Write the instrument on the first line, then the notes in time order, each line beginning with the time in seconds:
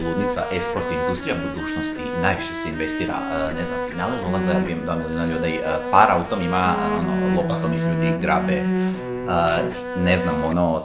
cello
0.01 B3
0.38 A#3
0.77 B3
1.19 C#4
1.57 D#4
1.96 B3
2.35 E4
2.73 D#4
3.11 C#4
3.52 B3
3.92 A#3
4.26 F#3
4.68 B3
6.24 A#3
6.63 G#3
7.01 F#3
7.41 E3
8.19 F#3
8.94 B2
9.73 B3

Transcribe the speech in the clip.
ludnica, e-sport je industrija budućnosti, najviše se investira, uh, ne znam, finale Lola gleda 2 milijuna ljudi, uh, para u tom ima, ono, lopatom ih ljudi grabe, Uh, ne znam, ono,